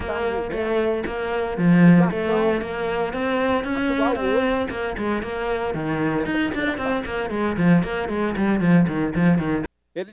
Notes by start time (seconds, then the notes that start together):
0.00 A#3
0.51 A3
1.06 A#3
1.57 F3
2.10 A3
2.61 A#3
3.13 C4
3.64 C#4
4.15 C4
4.70 A#3
4.97 G#3
5.22 A#3
5.74 D#3
6.25 D#4
6.54 D4
6.77 C4
7.05 A#3
7.30 G#3
7.57 F3
7.83 A#3
8.09 G#3
8.36 G3
8.60 F3
8.87 D#3
9.15 F3
9.38 D#3